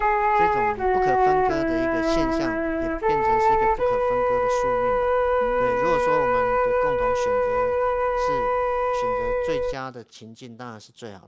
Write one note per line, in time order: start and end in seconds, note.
0.00 0.74 G#4
0.77 1.49 F#4
1.49 2.99 E4
3.01 3.76 A4
3.78 9.74 B4